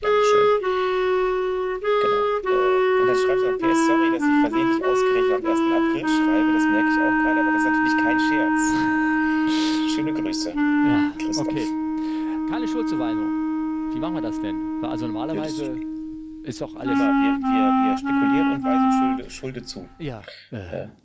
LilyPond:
\new Staff \with { instrumentName = "clarinet" } { \time 4/4 \tempo 4 = 100 gis'4 fis'2 gis'4 | fis'2 e'4 d'8 e'8 | fis'4 e'4 dis'2~ | dis'1~ |
dis'4. d'4 dis'4.~ | dis'1~ | dis'1 | cis'4 c'4 cis'4 c'4 | }